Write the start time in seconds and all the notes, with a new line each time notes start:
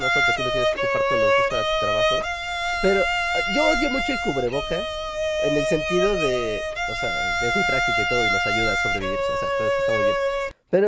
0.00 F5
0.36 D#5
0.76 C#5
1.50 D#5
2.23 F5
4.52 D#5
6.75 F5
9.01 C#5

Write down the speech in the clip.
más porque tú lo tienes que ocupar todos los días para tu trabajo. Pero ah, yo odio mucho el cubrebocas en el sentido de, o sea, es muy práctico y todo y nos ayuda a sobrevivir, o sea, todo eso está muy bien. Pero